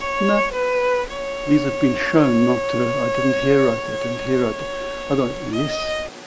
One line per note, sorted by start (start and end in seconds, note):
0.00 0.51 C#5
0.51 1.07 B4
1.09 5.52 C#5
5.52 6.08 D#5